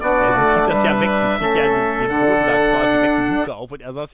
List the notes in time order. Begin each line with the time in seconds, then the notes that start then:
0.00 B3 D4 F#4 D5
0.35 A3
0.68 G3 B4 E5
1.39 A3 C#4 A4
2.08 D3 D4 F#5
2.79 D4